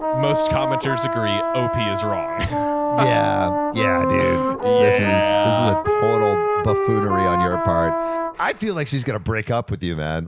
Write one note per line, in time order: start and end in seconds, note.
0.00 0.83 D#4
0.85 2.49 E4
2.49 3.74 D4
3.74 4.58 C4
4.60 5.02 B3
5.03 5.84 D#4
5.84 6.66 G#4
6.66 7.07 G4
7.09 7.50 F4
7.50 8.34 E4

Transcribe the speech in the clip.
Most commenters agree OP is wrong. yeah, yeah, dude. yeah. This is this is a total buffoonery on your part. I feel like she's gonna break up with you, man.